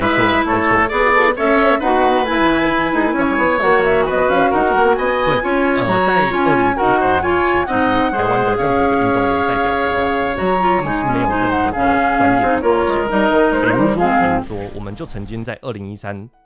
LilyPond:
<<
  \new Staff \with { instrumentName = "flute" } { \time 4/4 \tempo 4 = 133 e''4 cis''4 b'8 a'8 e''4 | fis''4 gis''2. | fis''8 e''8 dis''8 f''8 fis''4 gis''4~ | gis''4 ais''4 gis''4 fis''4 |
gis''4 fis''2 f''4~ | f''2. ais''4 | gis''4. fis''8 f''2 | cis''4 dis''4 c''4 f''4 | }
  \new Staff \with { instrumentName = "oboe" } { \time 4/4 b'4 a'4 d''4 cis''4 | b'2. cis''4~ | cis''4 b'4 ais'4 dis''4 | cis''2. ais'8 c''8 |
cis''4 dis''4 c''4 cis''4~ | cis''1~ | cis''4 c''4 gis'2 | ais'2. gis'4 | }
  \new Staff \with { instrumentName = "clarinet" } { \time 4/4 e'2 gis'4 a'4 | fis'4 e'2. | fis'1 | f'4 fis'4 f'4 fis'4 |
f'4 dis'4 gis'2~ | gis'2. fis'8 f'8 | dis'8 cis'8 dis'4 cis'4. dis'8 | f'4 dis'2 c'4 | }
  \new Staff \with { instrumentName = "bassoon" } { \time 4/4 gis4 a4 b4 cis'4 | dis'4 e'4. dis'8 cis'8 b8 | ais4 b8 cis'8 dis'8 ais8 b4 | cis'4 fis4 cis'4 dis'4 |
f'4 c'4 gis4 cis'4~ | cis'2 cis4 fis4 | gis2 cis4 cis'8 c'8 | ais8 gis8 g8 dis8 gis8 g8 gis8 f8 | }
>>